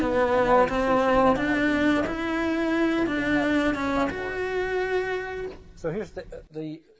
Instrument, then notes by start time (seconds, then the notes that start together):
cello
0.00 B3
0.68 C4
1.36 D4
2.06 E4
3.07 D4
3.74 C#4
4.09 F#4